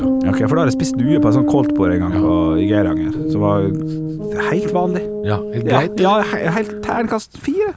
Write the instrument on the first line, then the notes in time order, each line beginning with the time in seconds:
tuba
0.00 C4
1.04 D4
2.08 D#4
3.15 D#3
4.18 G#3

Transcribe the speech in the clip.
ja. Ok, For da har jeg spist due på et sånt koldtbord en gang Ja. på, i Geiranger, som var helt vanlig. Ja, helt Ja, greit. ja, ja helt terningkast fire.